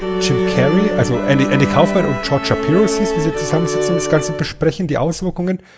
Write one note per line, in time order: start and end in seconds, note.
0.00 1.11 F#3
0.00 0.52 F#4
0.00 1.11 A4
0.00 1.11 D5
0.52 2.19 D4
1.13 2.21 G3
1.13 2.25 B4
1.13 3.34 E5
2.21 3.32 A3
2.21 3.32 C#4
2.21 4.47 A4
3.34 4.45 D3
3.34 4.45 F#4
3.34 4.45 D5